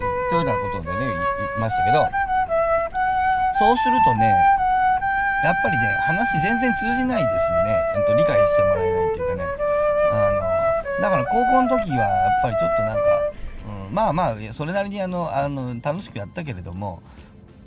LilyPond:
\new Staff \with { instrumentName = "flute" } { \time 4/4 \tempo 4 = 144 b'2 cis''2 | fis''4 g''8 fis''8 e''4 fis''4~ | fis''8 g''8 a''4 g''4 fis''4 | g''1~ |
g''4 e''2 d''4~ | d''4 a'4 b'8 cis''8 d''4~ | d''4 e''4 cis''4 fis''4 | e''8 fis''16 g''16 fis''4 e''4 d''4 | }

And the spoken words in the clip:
えー、というようなことでね言いましたけど。そうするとねやっぱりね話全然通じないですね、えっと、理解してもらえないっていうかね。あのだから高校の時はやっぱりちょっとなんか、うん、まあまあそれなりにあのあの楽しくやったけれども